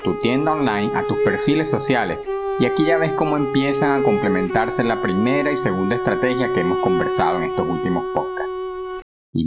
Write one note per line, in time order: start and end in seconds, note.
0.00 2.24 G#4
2.24 3.37 G4
3.37 4.49 G#4
4.49 9.02 F#4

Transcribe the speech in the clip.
tu tienda online a tus perfiles sociales y aquí ya ves cómo empiezan a complementarse la primera y segunda estrategia que hemos conversado en estos últimos podcasts y